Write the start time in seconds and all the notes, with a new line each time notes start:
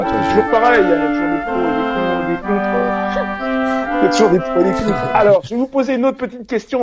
0.00 C#4 E4 A4 G5
0.45 D4 F5
1.45 A3 C4 C5
1.93 F3
2.41 G3 B3 G4 D5
3.37 C4 E5
3.85 B3 D4 F5
4.33 C4 E5
4.61 A4
4.82 G#3 B3 B4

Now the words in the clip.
Bah, c'est toujours pareil, il y, a toujours des pros et des cons, des contre. il y a toujours des pros et des contre. Alors, je vais vous poser une autre petite question.